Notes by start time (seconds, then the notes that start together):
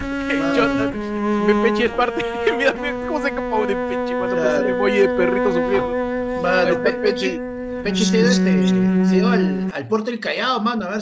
0.00 C#4
0.92 G#3
1.87 A#3
2.77 B3
7.85 F#3